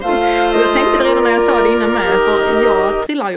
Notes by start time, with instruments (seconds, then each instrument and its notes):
0.00 bassoon A3, clarinet F4, oboe C5, flute F5
0.51 flute D#5
1.02 bassoon A#3, oboe A#4, flute D5
2.03 bassoon D#3, clarinet G4, flute D#5